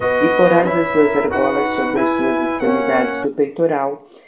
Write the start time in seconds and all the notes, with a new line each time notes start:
0.00 B3 F#4 B4 D#5
0.64 C#4 E4 E5
0.98 A#4
1.30 D#4 F#4 B4 F#5
1.95 E4 G#5
2.60 A#3 C#4 C#5 F#5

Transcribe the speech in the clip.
e porás as duas argolas sobre as duas extremidades do peitoral,